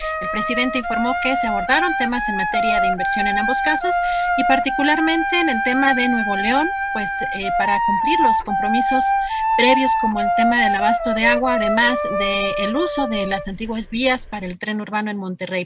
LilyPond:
\new Staff \with { instrumentName = "flute" } { \time 4/4 \tempo 4 = 142 dis''2 f''2 | g''4 gis''4 f''4 g''4~ | g''4 f''2 g''4~ | g''1~ |
g''4. f''8 ais''4 a''4 | g''2 a''2 | f''4 g''8 f''8 e''8 d''8 e''4 | d''1 | }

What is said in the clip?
El presidente informó que se abordaron temas en materia de inversión en ambos casos y particularmente en el tema de Nuevo León, pues eh, para cumplir los compromisos previos como el tema del abasto de agua, además del uso de las antiguas vías para el tren urbano en Monterrey.